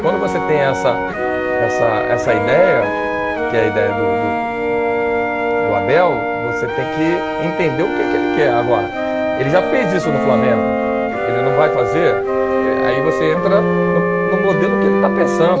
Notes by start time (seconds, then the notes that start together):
0.00 F#3 C#4 A#4 F#5
1.13 B3 D#4 F#4 D#5
2.23 A#3 B4 F5
2.81 G#3 G#5
3.34 A#3 A#4 F#5
3.90 F5
4.48 D4
6.67 D#4 G5
7.79 D4 F4
8.90 C4 D#4 D#5
9.47 A#3 D4
10.01 A3 C4 F5
11.10 B3 G4 D5
12.23 C4 C5 D#5
13.34 F3 G#4 D5
14.47 G3 G4 B4
15.05 F4